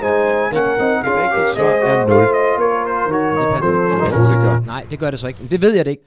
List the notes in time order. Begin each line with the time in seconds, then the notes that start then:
0.00 G#3 D#4 C5 G#5
0.51 A#3 C#4 A#4 F#5
0.78 C4 D#4
1.01 C#4 F4 G#4 F5
1.30 G4 A#4
1.55 G#3 G#4 C5 D#5
1.81 F#4
2.08 A3 F4 F5
2.33 D#5
2.56 A#3 A#4 C#5
2.86 C5
3.05 D#3 F#4 C#5
3.35 D#4
3.61 F3 C4 A4 C5
3.87 C#4
3.99 D#4
4.10 A#2 C#4 F4 A#4